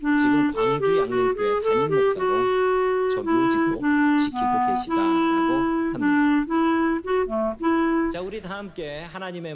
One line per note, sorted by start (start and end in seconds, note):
0.00 0.54 D4
0.54 0.80 A4
0.80 1.07 G4
1.07 1.34 F#4
1.35 1.62 G#4
1.62 1.88 A4
1.88 2.15 G4
2.16 3.22 F#4
3.22 3.76 E4
3.79 4.30 D4
4.30 4.84 B3
4.87 5.95 E4
5.97 6.46 D4
6.46 7.00 E4
7.03 7.26 F#4
7.26 7.53 A3
7.59 8.14 E4